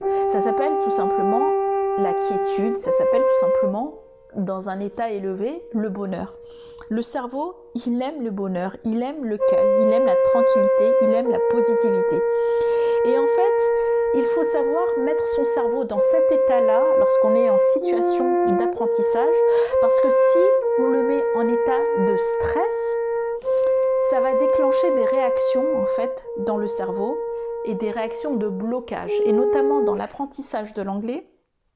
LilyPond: \new Staff \with { instrumentName = "horn" } { \time 4/4 \tempo 4 = 64 g'2. c''4 | ais'1~ | ais'2 c''2 | ais'1~ |
ais'4 c''2 f'4 | ais'4 c''4 ais'2~ | ais'4 c''2. | ais'2. gis'4 | }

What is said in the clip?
Ça s'appelle tout simplement la quiétude, ça s'appelle tout simplement dans un état élevé, le bonheur. Le cerveau, il aime le bonheur, il aime le calme, il aime la tranquillité, il aime la positivité. Et en fait, il faut savoir mettre son cerveau dans cet état-là lorsqu'on est en situation d'apprentissage, parce que si on le met en état de stress, ça va déclencher des réactions en fait dans le cerveau et des réactions de blocage. Et notamment dans l'apprentissage de l'anglais,